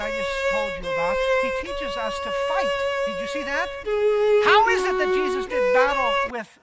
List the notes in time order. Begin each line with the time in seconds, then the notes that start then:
0.00 C#5
0.83 C5
1.65 C#5
3.84 G#4
4.66 F#4
5.49 B4
5.88 C#5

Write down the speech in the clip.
I just told you about, he teaches us to fight. Did you see that? How is it that Jesus did battle with